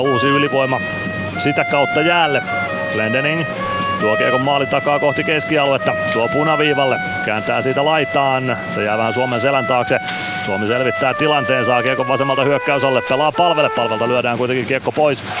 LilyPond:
\new Staff \with { instrumentName = "trumpet" } { \time 4/4 \tempo 4 = 135 cis''4 dis''2 f''4~ | f''4 fis''8 f''8 dis''2 | cis''4 dis''4 e''2~ | e''4 dis''4 e''4 fis''4~ |
fis''8 e''2.~ e''8 | fis''4 e''4 fis''2 | e''4 d''2 cis''4 | b'2 a'2 | }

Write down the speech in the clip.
uusi ylivoima sitä kautta jäälle. Glendening tuo kiekon maalin takaa kohti keskialuetta, tuo punaviivalle, kääntää siitä laitaan, se jää vähän Suomen selän taakse. Suomi selvittää tilanteen, saa kiekon vasemmalta hyökkäysalle, pelaa palvelle, palvelta lyödään kuitenkin kiekko pois.